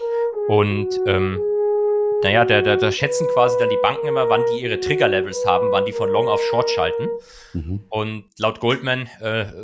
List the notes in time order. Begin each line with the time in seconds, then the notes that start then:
0.00 A#4
0.32 G#4
0.69 F#4
1.32 G#4
2.29 F#4
2.98 B4
3.94 A#4
4.62 F#4
5.30 B4
5.91 A#4